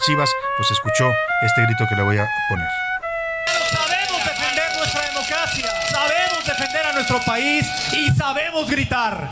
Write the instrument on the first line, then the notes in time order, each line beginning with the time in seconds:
trumpet
0.00 C5
0.41 C#5
0.85 D#5
1.27 F5
1.70 F#5
2.16 G#5
2.55 F#5
3.02 E5
3.86 F#5
5.61 E5
6.45 F#5